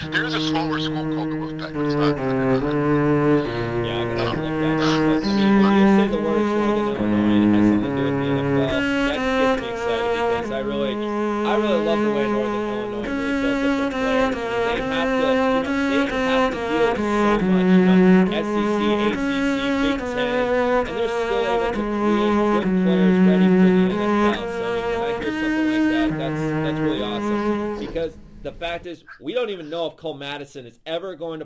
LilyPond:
\new Staff \with { instrumentName = "cello" } { \time 4/4 \tempo 4 = 69 dis2 d8 c8 d4 | ais,4 dis4 g4 gis4 | gis,4 cis4 cis'8 c'8 ais4 | gis2. cis'4 |
c'8 ais8 c'4 cis'8 c'8 ais8 gis8 | fis4 gis4 cis'4 b4 | ais4 gis4 fis4. gis8 | ais4 dis'4 dis4 gis4 | }